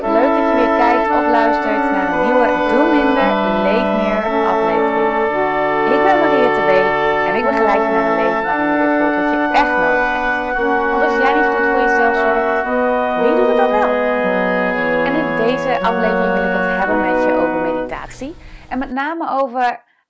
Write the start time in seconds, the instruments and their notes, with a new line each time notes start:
0.00 bassoon C#4, saxophone E4, oboe A4, clarinet E5
1.03 saxophone D4, bassoon D4, clarinet F#5
1.59 bassoon C#4
2.11 bassoon B3, oboe B4
2.64 bassoon A3
3.15 bassoon G3, clarinet E5
4.22 bassoon A3, saxophone C#4, oboe A4
4.74 clarinet D5
5.28 bassoon D3, saxophone F#4
7.39 bassoon A3, saxophone C#4, clarinet E5
8.43 saxophone D4, bassoon D4, clarinet F#5
9.50 bassoon B3, oboe B4
10.53 bassoon A#3, saxophone C#4, oboe F#4
12.13 clarinet E5
12.62 saxophone B3, bassoon B3, clarinet D#5
13.17 bassoon A#3
13.69 bassoon G#3, oboe G#4
14.22 bassoon F#3
14.73 bassoon E3, clarinet C#5
15.79 bassoon F#3, saxophone A#3, oboe F#4
16.84 bassoon B2, saxophone D#4, clarinet B4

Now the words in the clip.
Leuk dat je weer kijkt of luistert naar een nieuwe Doe Minder, Leef Meer aflevering. Ik ben Maria Terbeek en ik begeleid je naar een leven waarin je weer voelt wat je echt nodig hebt. Want als jij niet goed voor jezelf zorgt, wie doet het dan wel? En in deze aflevering wil ik het hebben met je over meditatie. En met name over